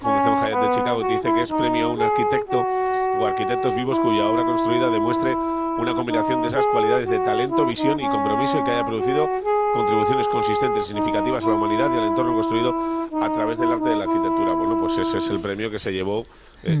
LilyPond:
\new Staff \with { instrumentName = "saxophone" } { \time 4/4 \tempo 4 = 124 cis'4 b4 fis'8 e'8 dis'4 | gis'4 fis'2. | e'1~ | e'8 dis'4 gis'4 fis'4 e'8 |
dis'8 cis'2 fis'4 gis'8~ | gis'2~ gis'8 dis'4 e'8~ | e'2. dis'4 | e'8 dis'8 e'2. | }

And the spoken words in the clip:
Fundación Hyatt de Chicago? Te dice que es premio a un arquitecto o arquitectos vivos cuya obra construida demuestre una combinación de esas cualidades de talento, visión y compromiso y que haya producido contribuciones consistentes, significativas a la humanidad y al entorno construido a través del arte de la arquitectura. Bueno, pues ese es el premio que se llevó eh,